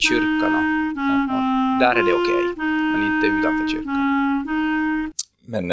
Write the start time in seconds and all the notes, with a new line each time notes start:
0.03 D#4
0.95 C#4
1.26 C4
1.91 F4
2.56 D#4
3.84 C#4
4.44 D#4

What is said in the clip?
kyrkan och, och, och där är det okej, okay, men inte utanför kyrkan. Men